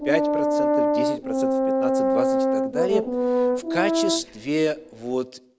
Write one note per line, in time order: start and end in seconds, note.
0.00 1.21 D4
1.22 2.72 C4
2.72 2.87 B3
2.87 3.02 A3
3.05 3.63 B3
3.63 4.23 E4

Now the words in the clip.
5%, 10%, 15%, 20% и так далее в качестве вот,